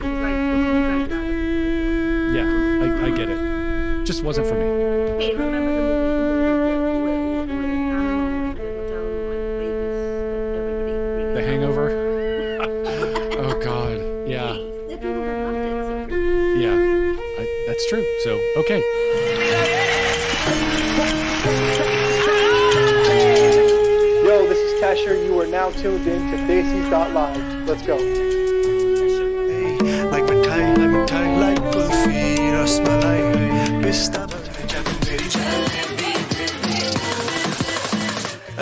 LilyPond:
\new Staff \with { instrumentName = "viola" } { \time 4/4 \tempo 4 = 56 cis'4 e'2. | a4 d'2 cis'4 | a1~ | a2 ais4 f'4 |
ais'2. dis'4 | gis'1 | cis'2 fis'2 | g'8 e'8 cis'8 d'16 e'16 d'2 | }